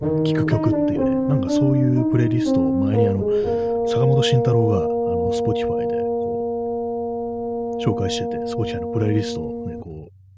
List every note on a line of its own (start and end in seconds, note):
0.01 0.50 D#3
0.51 0.71 D#4
0.71 0.96 D4
0.97 1.46 C4
1.46 1.95 D4
1.96 2.45 D#4
2.45 2.93 C4
2.93 3.17 A#3
3.19 3.44 G#3
3.44 9.82 A#3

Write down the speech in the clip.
聴く曲っていうね、なんかそういうプレイリストを前にあの、坂本慎太郎が、あの、Spotify で、こう、紹介してて、Spotify のプレイリストをね、こ